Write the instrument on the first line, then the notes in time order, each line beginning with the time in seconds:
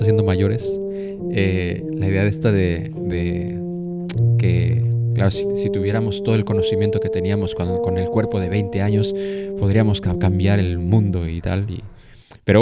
tuba
0.00 A3
0.59 G3
1.19 F3
1.76 D#3
2.95 F3
4.13 A#2
5.33 G3
6.47 A3
7.65 A#3
8.86 G3
10.04 F3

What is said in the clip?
haciendo mayores, eh, la idea de esta de, de que, claro, si, si tuviéramos todo el conocimiento que teníamos con, con el cuerpo de 20 años, podríamos ca- cambiar el mundo y tal. Y... Pero